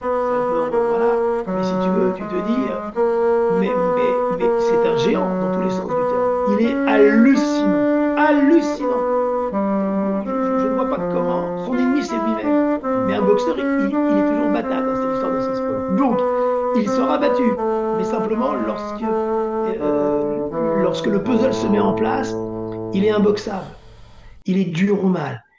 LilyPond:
\new Staff \with { instrumentName = "bassoon" } { \time 4/4 \tempo 4 = 82 b4 ais4 fis4 gis4 | ais4 b4 ais4 fis4 | b4 cis'4 d'2 | b4 g4 c'4 f4 |
f'8 e'8 d'8 c'8 b8 cis'8 d'4 | c'2 b4 c'8 b8 | a4 gis4 a4 d4 | e4 a,2. | }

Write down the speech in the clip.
c'est un peu... euh, voilà. Mais si tu veux, tu te dis... mais, mais, mais c'est un géant dans tous les sens du terme. Il est hallucinant. Hallucinant. Je, je- je ne vois pas comment son ennemi, c'est lui-même. Mais Hmm. un boxeur, il, il est toujours battable. hein, c'est l'histoire de ce Ouais. sport. Donc, il sera battu. Mais simplement, lorsque, euh, lorsque le puzzle se met en place, il est imboxable. Il est dur au mal.